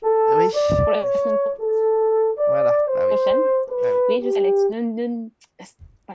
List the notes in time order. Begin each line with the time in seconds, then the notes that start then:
0.02 A4
0.53 D5
1.01 C#5
1.58 A4
2.37 D5
2.87 C5
3.67 B4
4.20 G4